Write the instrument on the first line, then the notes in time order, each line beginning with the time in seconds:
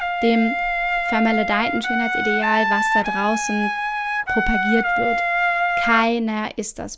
trumpet
0.00 F5
1.83 F#5
2.42 A5
3.03 G#5
4.26 F#5
4.83 F5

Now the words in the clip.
dem vermaledeiten Schönheitsideal, was da draußen propagiert wird. Keiner ist das.